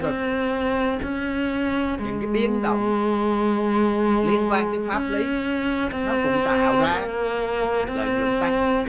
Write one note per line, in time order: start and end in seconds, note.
0.00 0.98 C4
1.02 1.98 C#4
1.98 4.92 G#3
4.92 5.91 C#4
5.91 6.89 C4
6.89 7.87 A#3
7.87 8.86 C4